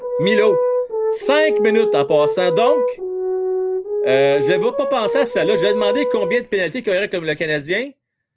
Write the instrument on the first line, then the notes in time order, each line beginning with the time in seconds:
horn
0.00 B4
0.89 A4
1.21 G#4
2.07 A4
2.36 B4
2.97 F#4
3.84 G#4
4.70 C#5
5.02 A#4
5.29 B4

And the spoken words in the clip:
Milo, cinq minutes en passant. Donc, je ne vais pas penser à ça. Là. Je vais demander combien de pénalités qu'il y aurait comme le Canadien.